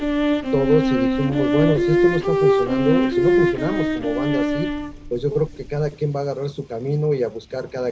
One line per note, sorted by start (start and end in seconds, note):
0.00 0.43 D4
0.43 1.31 C4
1.31 1.76 D4
1.76 2.21 F4
2.22 2.66 G4
2.66 3.11 C4
3.11 3.55 F4
3.56 4.01 D#4
4.01 4.91 D4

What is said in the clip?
todos y dijimos, bueno, si esto no está funcionando, si no funcionamos como banda así, pues yo creo que cada quien va a agarrar su camino y a buscar cada